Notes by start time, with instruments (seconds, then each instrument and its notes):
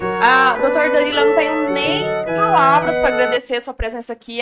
0.00 tuba F#3, trombone F#4, horn A#4, trumpet C#5
0.54 tuba B3, trombone D4, trumpet B4, horn B4
1.11 tuba A3, trombone A4, horn C#5, trumpet E5
1.67 tuba F#3, trumpet F#5
1.84 tuba D3
1.98 tuba F#3, horn D#5
2.25 tuba E3, trombone B4, horn E5, trumpet G#5
2.83 tuba B3, horn D#5, trumpet F#5
3.10 trombone A4